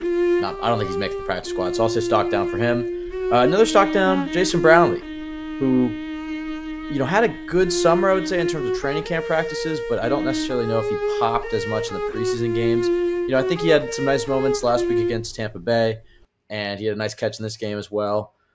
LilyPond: \new Staff \with { instrumentName = "viola" } { \time 4/4 \tempo 4 = 126 f'4 g'2 f'4~ | f'2~ f'8 fis'4 dis'8~ | dis'8 cis'8 dis'8 f'4 dis'4.~ | dis'1 |
f'4 dis'8 f'8 fis'8 gis'8 ais'4~ | ais'4 dis'4 gis'2 | ais'4 gis'8 fis'8 f'2 | fis'8 gis'8 ais'4 gis'8. fis'16 f'4 | }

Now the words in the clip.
not. I don't think he's making the practice squad. So I'll say stock down for him. Uh, another stock down, Jason Brownlee, who, you know, had a good summer, I would say, in terms of training camp practices, but I don't necessarily know if he popped as much in the preseason games. You know, I think he had some nice moments last week against Tampa Bay, and he had a nice catch in this game as well.